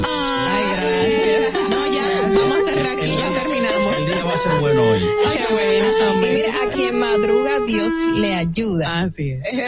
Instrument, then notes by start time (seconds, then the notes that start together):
violin
0.00 B4
0.79 A4
1.52 G4
3.08 C5
4.25 B4
4.63 A4
5.01 G#4
5.39 A4
6.52 G#4
6.74 F#4
6.91 G#4
7.71 E4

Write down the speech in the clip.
En Ay, gracias. No, ya, vamos a cerrar aquí, El día va a ser bueno hoy. Ay, qué bueno. Y mira, a quien madruga Dios le ayuda. Así es.